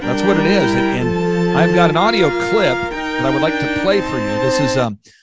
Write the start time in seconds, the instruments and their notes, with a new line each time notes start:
0.00 cello G3, viola D4, violin A#4 G5
0.49 viola E4
0.98 cello F3, viola F4, violin A4 A5
1.93 cello A#3, violin A#4 F5
2.90 viola D#4, cello D#4, violin G5
3.42 cello D4
3.89 cello C4, violin C5 A5